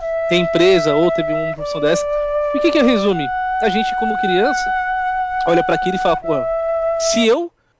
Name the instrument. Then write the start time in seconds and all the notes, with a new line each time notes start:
flute
0.00 E5
1.57 D5
3.09 F#5
6.22 E5